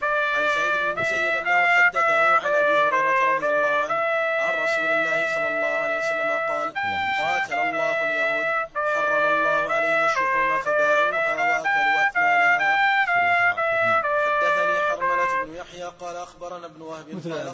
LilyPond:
\new Staff \with { instrumentName = "trumpet" } { \time 4/4 \tempo 4 = 124 d''2 e''4 f''4 | e''4 d''4 c''4 d''4 | e''1~ | e''2 g''4. f''8 |
e''2 d''2 | e''4 c''4 d''4 e''8 f''8 | g''4 f''4 g''4 f''4 | e''4 d''2 c''4 | }